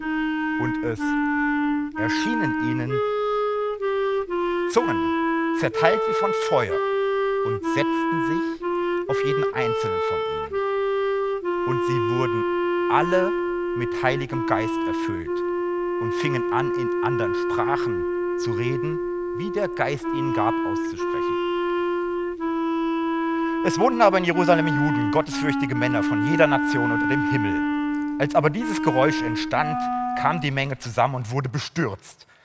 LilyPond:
\new Staff \with { instrumentName = "clarinet" } { \time 4/4 \tempo 4 = 63 dis'4 d'4 dis'4 gis'4 | g'8 f'8 e'4 a'4 g'4 | e'4 f'8 g'8 a'4 g'4 | f'2. e'4 |
f'1~ | f'4 e'4 f'4. e'8~ | e'4. d'4 cis'8 d'4~ | d'2 dis'4 b4 | }